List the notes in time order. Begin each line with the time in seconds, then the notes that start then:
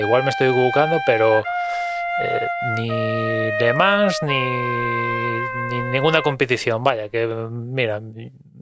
0.00 G5
1.44 F5
2.88 D#5
4.27 C5